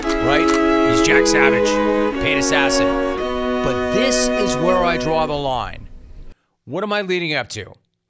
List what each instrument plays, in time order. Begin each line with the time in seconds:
0.00 cello C#4, viola E4, violin G#4 E5
1.07 cello G#3, violin B4
1.61 viola D#4
2.09 cello A#3, viola C#4, violin F#4 C#5
3.17 cello B3, viola B3, violin D#5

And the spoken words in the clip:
right? He's Jack Savage, paid assassin. But this is where I draw the line. What am I leading up to?